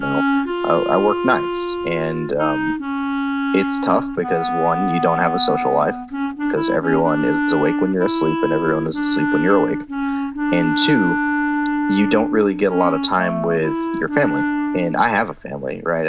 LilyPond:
\new Staff \with { instrumentName = "clarinet" } { \time 4/4 \tempo 4 = 128 cis'4 f'2.~ | f'4 dis'4 cis'2~ | cis'4 b2.~ | b4 cis'8 d'8 e'8 cis'8 d'4~ |
d'4 e'2 d'4~ | d'4 cis'4 d'2~ | d'2. cis'4 | a4 e'4 d'2 | }